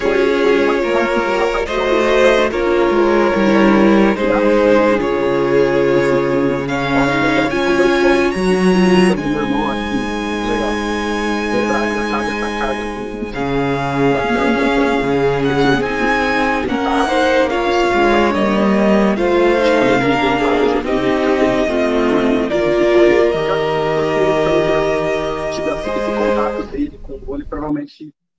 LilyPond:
<<
  \new Staff \with { instrumentName = "violin" } { \time 4/4 \tempo 4 = 72 cis''2 dis''4 cis''4~ | cis''4 c''4 cis''2 | f''4 gis''4 ais''4 gis''4~ | gis''1 |
f''2~ f''8 fis''8 gis''4 | fis''4 f''4 dis''4 f''4~ | f''4 dis''2 d''4 | dis''1 | }
  \new Staff \with { instrumentName = "violin" } { \time 4/4 gis'4 ais'4 c''4 ais'4~ | ais'4 gis'2. | cis''2. c''4~ | c''1 |
gis'1 | ais'8 c''8 cis''2 c''4 | ais'8 gis'8 g'4 f'4 ais'4~ | ais'2. c''4 | }
  \new Staff \with { instrumentName = "viola" } { \time 4/4 f'2 fis'4 f'4 | e'4 dis'4 f'2 | cis'8 dis'8 f'4 fis'8 f'8 dis'4~ | dis'1 |
cis'2. dis'4 | cis'8 dis'8 f'4 ais4 f'8 dis'8 | d'4 dis'4 c'4 f'4 | g'2. gis'4 | }
  \new Staff \with { instrumentName = "cello" } { \time 4/4 cis'4 ais4 a4 ais8 gis8 | g4 gis4 cis2~ | cis4 cis'4 fis4 gis4~ | gis1 |
cis4 cis'4 cis4 c'4 | ais4. gis8 g4 a4 | ais4 c'4 a4 ais4 | dis2. gis4 | }
>>